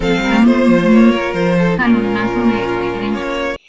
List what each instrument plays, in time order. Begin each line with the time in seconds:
0.00 cello F3, viola C4, violin A4 F5
0.19 cello G3, violin A#4
0.44 cello A3, viola F4, violin C5
0.67 cello F3
0.90 cello A#3, violin C#5
1.11 violin A#4
1.33 cello F3, violin C5
1.58 violin A4
1.67 viola D#4
1.79 cello A#2, viola C#4, violin F4 A#4
3.11 cello A#3, violin C#5